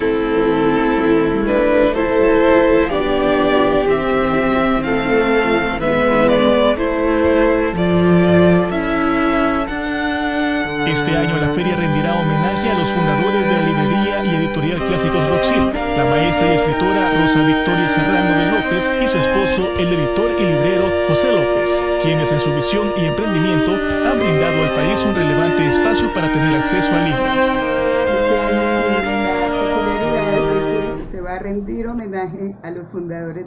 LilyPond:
<<
  \new Staff \with { instrumentName = "violin" } { \time 4/4 \tempo 4 = 62 a'4. b'8 c''4 d''4 | e''4 f''4 e''8 d''8 c''4 | d''4 e''4 fis''2 | g''2.~ g''16 dis''8.~ |
dis''16 f''4 g''2~ g''8 gis''16~ | gis''16 ais''2.~ ais''8.~ | ais''4 c'''8 a''4. g''4~ | g''4 f''4. dis''4. | }
  \new Staff \with { instrumentName = "violin" } { \time 4/4 e'2 a'4 g'4~ | g'4 a'4 b'4 a'4~ | a'1 | b'2.~ b'16 g'8.~ |
g'16 ais'2. c''8.~ | c''16 d''2.~ d''8. | dis''2~ dis''8 ais'4. | c''2 ais'2 | }
  \new Staff \with { instrumentName = "viola" } { \time 4/4 c'4. d'8 e'4 d'4 | c'2 b4 e'4 | f'4 e'4 d'2~ | d'2.~ d'16 c'8.~ |
c'16 d'4 dis'2~ dis'8.~ | dis'16 f'2.~ f'8. | g'2 f'4 dis'4~ | dis'2 d'4 g'4 | }
  \new Staff \with { instrumentName = "cello" } { \time 4/4 a2. b4 | c'4 a4 gis4 a4 | f4 cis'4 d'4 d4 | g2.~ g16 c'8.~ |
c'16 ais4 dis'4 d'4 c'8.~ | c'16 ais2.~ ais8. | dis'8 d'8 c'4 d'4 dis'8 d'8 | c'8 ais8 gis4 ais4 dis4 | }
>>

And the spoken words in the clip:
eh, con las nuevas propuestas literarias que ofrecen las editoriales nacionales e internacionales. Este año la feria rendirá homenaje a los fundadores de la librería y editorial Clásicos Roxil, la maestra y escritora Rosa Victoria Serrano de López y su esposo, el editor y librero José López, quienes en su visión y emprendimiento han brindado al país un relevante espacio para tener acceso al libro. Este año tiene la peculiaridad de que se va a rendir homenaje a los fundadores